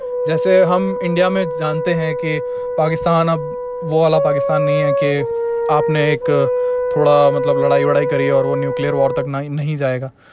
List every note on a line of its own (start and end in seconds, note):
0.00 4.10 B4
4.10 5.13 C#5
5.17 6.20 A#4
6.20 9.31 B4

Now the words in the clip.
जैसे हम इंडिया में जानते हैं कि पाकिस्तान अब वो वाला पाकिस्तान नहीं है कि आपने एक थोड़ा मतलब लड़ाई वड़ाई करी और वो न्यूक्लियर वॉर तक नहीं नहीं जाएगा।